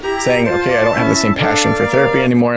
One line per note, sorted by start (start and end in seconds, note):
0.00 0.47 E4
0.00 0.44 G4
0.00 0.44 A#5
0.44 0.90 F4
0.44 0.91 F4
0.44 0.67 C5
0.44 1.36 A5
0.69 0.92 D5
0.91 1.37 C#4
0.91 1.37 E4
0.91 1.38 E5
1.37 1.82 D4
1.37 1.82 A4
1.37 2.28 D5
1.37 2.28 F5
1.82 2.28 A#3
1.82 2.28 A#4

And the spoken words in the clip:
saying, okay, I don't have the same passion for therapy anymore.